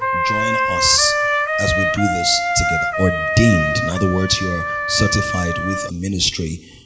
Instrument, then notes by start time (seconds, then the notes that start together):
trumpet
0.00 C5
0.97 D5
1.46 D#5
1.96 F5
2.92 D#5
3.95 D5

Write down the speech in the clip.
join us as we do this together. Ordained, in other words, you are certified with a ministry,